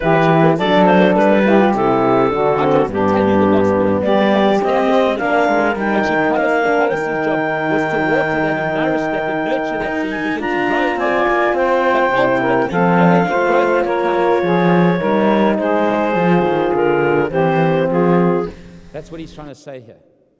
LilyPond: <<
  \new Staff \with { instrumentName = "clarinet" } { \time 4/4 \tempo 4 = 104 b'4 d''8 c''8 b'4 a'4~ | a'4 g'2 d''4 | dis''4 f''4 g''4 f''4 | g''1~ |
g''4. gis''8 ais''4 gis''4 | g''2 f''2 | cis''2. c''4~ | c''4 ais'4 c''4 gis'4 | }
  \new Staff \with { instrumentName = "saxophone" } { \time 4/4 g'4 a'4. g'4. | fis'4 d'2 g'4~ | g'4 ais'2.~ | ais'1~ |
ais'2. d''4 | c''4. ais'8 a'4 c''4 | ais'4 gis'4 ais'4 gis'4~ | gis'2 g'4 f'4 | }
  \new Staff \with { instrumentName = "horn" } { \time 4/4 e'4 d'4. e'16 f'16 e'4 | d'8 c'8 b2. | c'4 d'4 dis'4. d'8 | dis'1~ |
dis'2 f'2~ | f'4 e'4 c'4 f'4~ | f'2 dis'2 | f'2 c'2 | }
  \new Staff \with { instrumentName = "cello" } { \time 4/4 e4 fis4 g4 c4 | d4 g,2 g4 | c'4 ais8 gis8 g8 dis8 ais4 | dis1~ |
dis4 dis'4 d'4 c'8 ais8 | c'4 c4 f4 a4 | ais4 f4 g4 gis4 | f8 dis8 d4 e4 f4 | }
>>